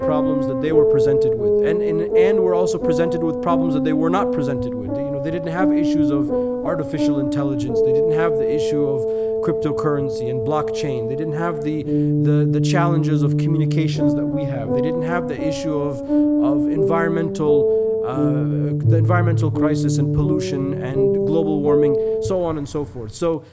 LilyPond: \new Staff \with { instrumentName = "tuba" } { \time 4/4 \tempo 4 = 86 c'4 a4 gis4 a4 | b4 c'4 b4 cis'4 | d'4 b8 cis'8 d'4 a4~ | a1~ |
a4 d2. | d'8 cis'8 b4 cis'4 d'4 | g4 a4 d4 a,4 | d4 fis4 g4 a4 | }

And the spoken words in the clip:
problems that they were presented with. And, and, and we're also presented with problems that they were not presented with. You know, they didn't have issues of artificial intelligence. They didn't have the issue of cryptocurrency and blockchain. They didn't have the, the, the challenges of communications that we have. They didn't have the issue of, of environmental uh, the environmental crisis and pollution and global warming, so on and so forth. So